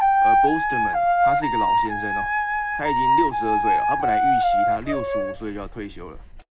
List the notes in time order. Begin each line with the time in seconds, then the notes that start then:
0.00 G5
0.47 G#5
0.93 F5
1.41 A#5
1.88 G#5
2.82 A#5
3.30 G#5
4.00 F#5
4.43 F5
4.85 D#5
4.92 C#5